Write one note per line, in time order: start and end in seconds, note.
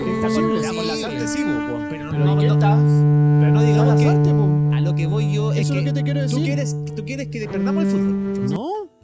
0.00 1.07 A3
1.07 2.12 D4
2.12 7.48 D3
7.49 8.56 G3